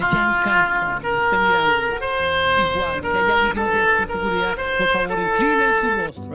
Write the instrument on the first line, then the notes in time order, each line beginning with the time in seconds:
oboe
0.00 F4
1.03 A#4
2.01 C5
3.03 A#4
3.55 A4
4.08 A#4
4.57 C5
5.08 A4